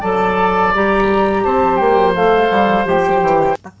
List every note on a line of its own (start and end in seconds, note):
0.00 0.74 F#3
0.00 0.73 A4
0.00 1.43 D5
0.00 0.73 A5
0.74 1.44 G3
0.74 2.16 G4
0.74 1.44 A#5
1.44 1.80 C4
1.44 3.56 C5
1.44 1.76 A5
1.76 2.14 A#3
1.76 2.12 G5
2.14 2.50 A3
2.14 2.85 A4
2.14 2.87 F5
2.50 2.85 G3
2.85 3.20 F3
2.85 3.56 G4
2.85 3.56 G5
3.22 3.56 E3